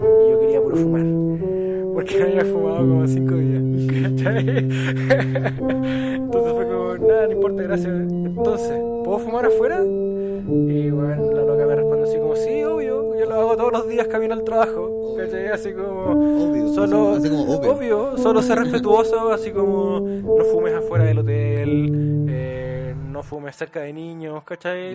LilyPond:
\new Staff \with { instrumentName = "tuba" } { \time 4/4 \tempo 4 = 86 a4 e4 fis4 g4 | c1 | c'4 ais4 a8 g8 f4 | ais4. a8 g4 d4 |
a1~ | a2. d'4~ | d'4 cis'4 b4 a4 | g4 a4 a,4 d4 | }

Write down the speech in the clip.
Y yo quería puro fumar. Porque no había fumado como cinco días. Entonces fue como, nada, no importa, gracias. Entonces, ¿puedo fumar afuera? Y bueno, la loca me responde así como, sí, obvio, yo lo hago todos los días camino al trabajo. Obvio. ¿Cachai? Así como, Obvio. solo, así, así como obvio. obvio, solo ser respetuoso, así como no fumes afuera del hotel, eh, no fumes cerca de niños, ¿cachai?